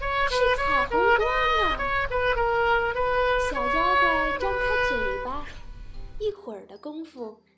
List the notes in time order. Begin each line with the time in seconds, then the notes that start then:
0.00 C#5
0.30 B4
0.57 C#5
0.90 A#4
1.19 D#5
1.77 C#5
2.10 B4
2.36 A#4
2.94 B4
3.53 C#5
4.39 B4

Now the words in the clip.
是彩虹光啊！小妖怪张开嘴巴，一会儿的功夫，